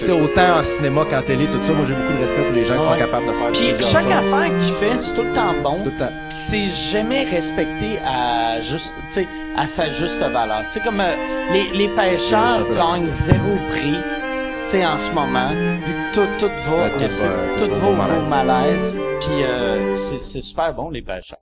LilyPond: <<
  \new Staff \with { instrumentName = "violin" } { \time 4/4 \tempo 4 = 95 cis''2 dis''4 f''8 dis''8 | d''4 ais'8 c''8 d''4 dis''4 | f''4 g''2.~ | g''2.~ g''8 gis''8~ |
gis''8 g''4 a''4 ais''4.~ | ais''8 g''2. f''8 | g''8 gis''8 g''4 f''4 g''8 f''8 | dis''4 d''4 c''4 b'4 | }
  \new Staff \with { instrumentName = "violin" } { \time 4/4 gis'4 ais'2 c''4 | ais'4 f'4 ais'4 c''4 | ais'1~ | ais'1~ |
ais'4. c''4 d''4.~ | d''8 ais'2 c''4. | ais'8 gis'8 ais'4.~ ais'16 gis'16 g'4~ | g'4 a'4 g'8 fis'8 g'4 | }
  \new Staff \with { instrumentName = "viola" } { \time 4/4 f'2 dis'8 d'8 c'8 f'8~ | f'8 dis'8 d'4 g'2 | f'4 dis'2.~ | dis'2.~ dis'8 ais8~ |
ais8 dis'2 f'4.~ | f'8 dis'2.~ dis'8~ | dis'2~ dis'8 d'4.~ | d'8 c'4 a8 d'2 | }
  \new Staff \with { instrumentName = "cello" } { \time 4/4 cis'8 c'8 ais8 gis8 g4 a4 | ais4. a8 g4 f8 dis8 | d4 dis2.~ | dis2~ dis8 dis'4 d'8~ |
d'8 dis'4 c'4 ais4.~ | ais8 dis4 dis'8 d'8 c'8 ais8 gis8 | g8 f8 dis8 gis8 ais4 b4 | c'4 fis4 d4 g4 | }
>>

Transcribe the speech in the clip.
tu sais, autant en cinéma qu'en télé, tout ça. Moi, j'ai beaucoup de respect pour les gens qui sont capables de faire Puis plusieurs chaque choses. affaire qu'il fait, c'est tout le temps bon. Tout le temps. C'est jamais respecté à juste, tu sais, à sa juste valeur. Tu sais, comme euh, les, les Je- je suis pêcheurs gagnent zéro prix, tu sais, en ce moment, vu que tout, tout va, Ouais, tout merci, va- tout tout, va va au au malaise. au malaise. Puis euh, c'est c'est super bon, les pêcheurs.